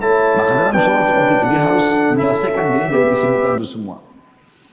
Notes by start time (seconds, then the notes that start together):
0.00 A3 E4 C#5 A5
0.72 B3 D4 B4 G5
1.11 C#4
1.44 D4 A4 F#5
2.16 C#4 E4 E5
2.56 F#4
2.89 B3 G4 B4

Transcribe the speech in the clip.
Maka dalam sholat seperti itu, dia harus menyelesaikan diri dari kesibukan itu semua.